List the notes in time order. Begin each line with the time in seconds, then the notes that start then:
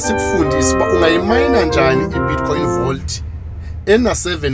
0.00 B3 D4 G4 G5
0.41 C4 D#5
0.83 A3 F4
1.26 A#3 D5
1.69 E3 G4 C5
1.92 G3
2.11 C3 C4 F4 A#4
2.34 E4
2.53 F3 F4 A4